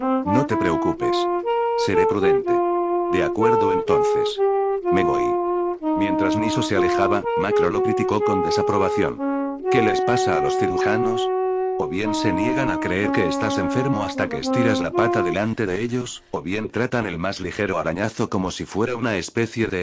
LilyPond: \new Staff \with { instrumentName = "saxophone" } { \time 4/4 \tempo 4 = 125 c'8 d'8 e'4 f'4 ais'4 | a'8 g'8 f'2 a'4 | gis'4 g'4 f'2 | dis'2 f'4 ais'8 gis'8 |
fis'4 gis'2 cis'4 | fis'1~ | fis'4 dis'2 cis'4~ | cis'4. c'16 ais16 c'4 f'4 | }